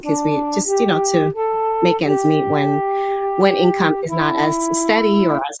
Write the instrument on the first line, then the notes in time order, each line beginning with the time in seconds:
saxophone
0.00 D4
0.64 G4
1.32 A4
2.02 G4
4.04 E4